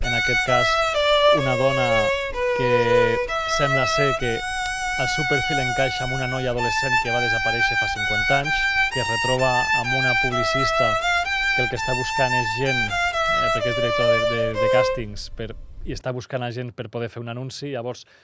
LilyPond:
\new Staff \with { instrumentName = "violin" } { \time 4/4 \tempo 4 = 128 fis''4 e''4 d''4 cis''4~ | cis''4 b'2 e''4~ | e''4 fis''2.~ | fis''2 a''4 g''4~ |
g''4 fis''4 g''4 ais''4 | a''4 g''4 e''4. f''8 | g''4 a''2 g''8 f''8 | e''4 d''2 c''4 | }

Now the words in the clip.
En aquest cas, una dona que sembla ser que el seu perfil encaixa amb una noia adolescent que va desaparèixer fa 50 anys, que es retroba amb una publicista que el que està buscant és gent, eh, perquè és directora de, de, de càstings, per i està buscant a gent per poder fer un anunci, llavors